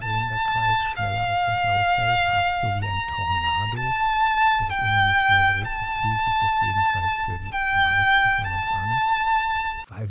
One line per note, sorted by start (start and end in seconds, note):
0.00 0.94 A5
0.96 2.81 F5
2.81 3.75 A#5
3.76 4.70 A5
4.70 5.63 G5
5.64 7.51 A5
7.51 8.44 G5
8.44 9.84 A5